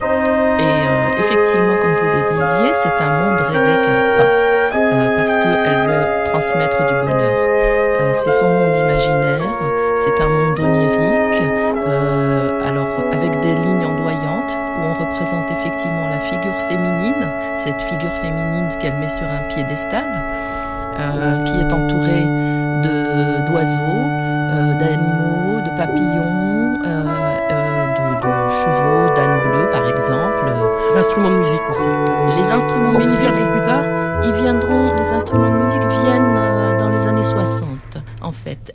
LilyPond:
<<
  \new Staff \with { instrumentName = "trumpet" } { \time 4/4 \tempo 4 = 51 dis''2 f''4 g''4 | gis''8 g''8 f''4 dis''4 f''4 | cis''4 dis''4 e''2~ | e''1~ |
e''2 fis''2~ | fis''2. e''4 | d''2 cis''4 b'4~ | b'2 a'2 | }
  \new Staff \with { instrumentName = "horn" } { \time 4/4 c''2 cis''2 | dis''4. cis''8 c''2 | ais'4 gis'2. | a'1~ |
a'1~ | a'1 | b'2 a'2~ | a'4 gis'4 e'2 | }
  \new Staff \with { instrumentName = "trombone" } { \time 4/4 dis'4 gis'2 ais'4 | gis'2. f'4~ | f'4 dis'4 cis'2~ | cis'1~ |
cis'2 d'2~ | d'2. e'4 | fis'4 e'2 fis'4 | e'4. d'8 c'2 | }
  \new Staff \with { instrumentName = "tuba" } { \time 4/4 c'4 gis4 cis'4 c'8 ais8 | c'4 cis'4 gis4 a4 | ais4 c'4 cis'4 b4 | a1~ |
a2 d2~ | d2 d'4 cis'4 | b8 a8 gis4 a4 d4 | e4 e,4 a,2 | }
>>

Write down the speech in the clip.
Et euh, effectivement, comme vous le disiez, c'est un monde rêvé qu'elle peint. Parce qu'elle veut transmettre du bonheur. C'est son monde imaginaire, c'est un monde onirique, alors avec des lignes ondoyantes où on représente effectivement la figure féminine, cette figure féminine qu'elle met sur un piédestal, qui est entourée de d'oiseaux, euh, d'animaux, de papillons, euh, euh, de, de, chevaux, d'ânes bleus par exemple. L'instrument de musique aussi. Les instruments de musique viendront plus tard. Ils viendront. Les instruments de musique viennent dans les années 60 en fait.